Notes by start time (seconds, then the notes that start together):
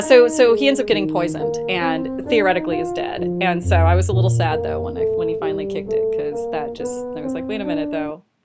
0.01 D#4
0.45 G#3
0.89 D#3
1.39 A#3
1.79 C4
2.26 D4
2.48 D#4
2.70 F4
3.17 F3
3.62 F2
4.10 A#2
4.50 A#3
4.96 A3
5.40 G3
5.87 A3
6.31 A#3
6.79 B3
7.22 C4
7.63 D4